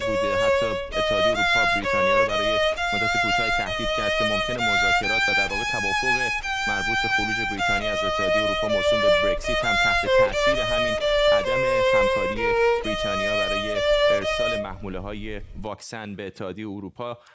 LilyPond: \new Staff \with { instrumentName = "violin" } { \time 4/4 \tempo 4 = 131 cis''2 dis''4 f''4 | cis''4 dis''4 f''2 | dis''2 f''4 g''4 | gis''2 g''2~ |
g''8 f''8 dis''2 d''4~ | d''8 dis''8 f''4 c''8 d''8 dis''4 | d''4 c''2 ais'4 | dis''2 d''4 dis''4 | }